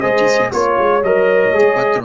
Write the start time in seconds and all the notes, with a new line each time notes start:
0.00 G#3 G#4 C5 D#5
0.51 A#3 F4 C#5
0.78 G#3
1.03 F#3 A#4 D#5
1.52 G#3 G#4